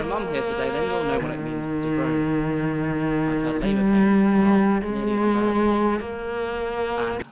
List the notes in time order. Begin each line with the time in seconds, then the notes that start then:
0.00 A#3
1.21 D#3
3.62 G3
4.82 G#3
5.99 A#3